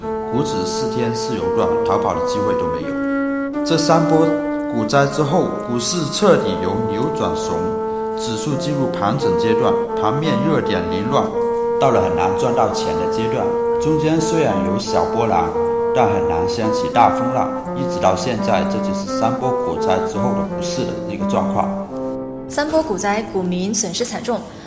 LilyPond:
\new Staff \with { instrumentName = "bassoon" } { \time 4/4 \tempo 4 = 85 a2 ais4 b4 | cis'4 d'2 gis4~ | gis4 a2. | f4 ais4 a8 g8 a4 |
ais2 a4 ais4 | a8 g8 a4 ais4. b8 | c'4 f4 g4 c'8 b8 | a8 g8 f4 g4 c4 | }